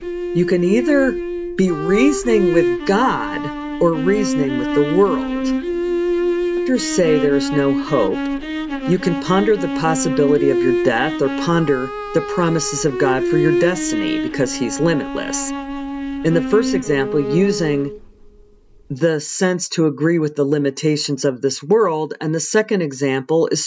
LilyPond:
\new Staff \with { instrumentName = "viola" } { \time 4/4 \tempo 4 = 107 f'2. g'4 | f'4 d'2 c'4 | d'4 c'4 f'2 | dis'8 c'8 cis'4 dis'8 cis'8 dis'8 cis'16 c'16 |
cis'8 dis'8 cis'8 c'4 f'4 dis'8 | cis'8 gis'2~ gis'8 fis'8 f'8~ | f'8 dis'4 cis'2~ cis'8~ | cis'4 c'4 gis2 | }